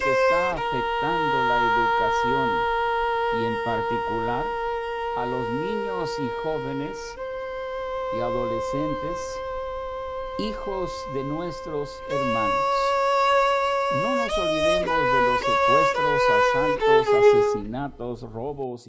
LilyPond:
\new Staff \with { instrumentName = "violin" } { \time 4/4 \tempo 4 = 109 c''4 ais'2.~ | ais'1~ | ais'1~ | ais'4 c''2.~ |
c''1~ | c''2 cis''2~ | cis''2 dis''4 b'4 | cis''4 b'4. a'8 gis'4 | }